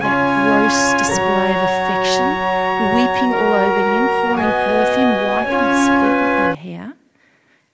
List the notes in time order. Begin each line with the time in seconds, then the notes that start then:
0.00 C#4 F4 C#5 G#5
1.08 F#3 F#4 A#5
3.30 A#4
4.36 B3 D#5 G#5
5.43 C#4 C#5
5.50 F4
6.01 B4